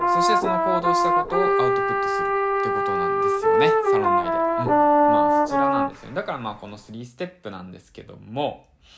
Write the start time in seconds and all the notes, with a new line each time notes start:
0.00 F4
0.44 E4
0.83 F4
1.31 G4
3.41 A4
3.84 G4
4.03 F4
4.23 E4
4.67 D4
5.49 C#4